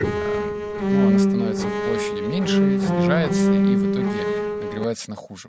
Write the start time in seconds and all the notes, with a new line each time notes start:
0.02 G#3
0.80 G3
1.62 G#3
2.44 G3
2.85 F3
3.27 G3
4.05 G#3